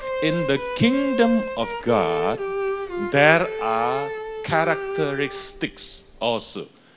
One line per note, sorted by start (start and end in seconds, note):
0.00 0.53 C5
0.55 0.79 B4
0.79 1.57 C5
1.57 1.83 A#4
1.86 2.38 A4
2.38 2.89 G4
2.89 3.13 F4
3.13 3.39 G4
3.43 4.48 A4
4.48 5.53 G4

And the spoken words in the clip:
in the kingdom of God, there are characteristics also